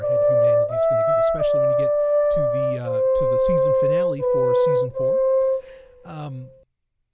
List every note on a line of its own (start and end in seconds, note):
0.00 0.69 D5
0.69 1.39 E5
1.39 2.80 D5
2.84 4.18 C5
4.18 4.89 B4
4.93 5.63 C5